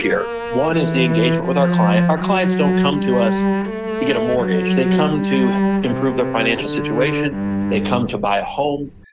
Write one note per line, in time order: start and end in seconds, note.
0.00 0.72 A#3
0.72 1.43 E3
1.43 2.16 F3
2.20 2.92 F#3
2.92 3.65 G3
3.65 4.38 A3
4.38 5.11 F#3
5.11 5.82 G3
5.82 6.56 C3
6.60 7.31 D3
7.31 8.04 G2